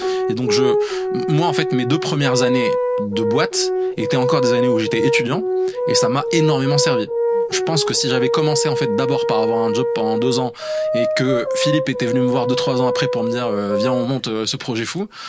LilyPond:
\new Staff \with { instrumentName = "horn" } { \time 4/4 \tempo 4 = 136 fis'4 gis'4 fis'2~ | fis'4 b'2 ais'4 | fis'4 b'2 ais'4 | fis'4 b'4 ais'4 b'4 |
ais'4 fis'8 gis'8 ais'2~ | ais'1 | dis''4. d''8 c''4 b'4~ | b'2. c''4 | }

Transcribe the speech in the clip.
Et donc je, moi en fait, mes deux premières années de boîte étaient encore des années où j'étais étudiant et ça m'a énormément servi. Je pense que si j'avais commencé en fait d'abord par avoir un job pendant deux ans et que Philippe était venu me voir deux trois ans après pour me dire euh, viens on monte euh, ce projet fou,